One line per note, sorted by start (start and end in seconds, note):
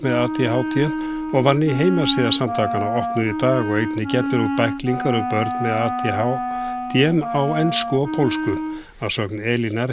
0.00 1.60 D#4
1.62 2.42 C#4
2.42 3.22 A#3
3.22 3.99 D#4
3.99 4.79 C#4
4.81 7.19 B3
7.19 7.99 A#3
8.00 8.80 D#4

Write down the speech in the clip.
með ADHD og vann í heimasíða samtakana opnuð í dag og einni getur út bæklingar um börn með ADHD á ennsku og pólsku. Að sögn Elinar